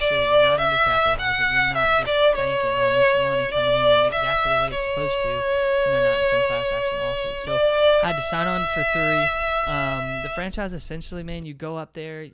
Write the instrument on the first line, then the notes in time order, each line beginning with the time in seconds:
violin
0.00 D5
0.58 E5
1.18 F#5
1.74 E5
2.06 D5
2.34 C#5
3.51 D5
4.11 E5
4.71 C#5
7.47 D5
8.07 E5